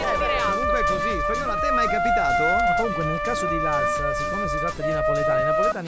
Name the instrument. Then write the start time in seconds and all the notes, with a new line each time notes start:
flute
0.03 D5
1.44 D#5
1.88 F5
2.83 D5
4.79 D#5